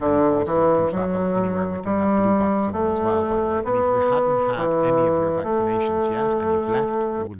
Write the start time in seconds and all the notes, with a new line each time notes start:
0.00 D3
0.45 E3
0.91 F#3
1.84 G3
2.72 A3
3.64 B3
4.55 E3
5.43 A3